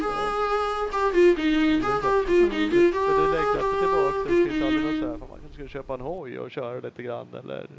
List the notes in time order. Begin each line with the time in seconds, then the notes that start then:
0.00 G#4
0.92 G4
1.13 F4
1.36 D#4
1.82 G#4
2.02 G4
2.28 F4
2.51 D#4
2.71 F4
2.92 G4
3.36 G#4
3.60 G4
4.28 F4
4.48 D#4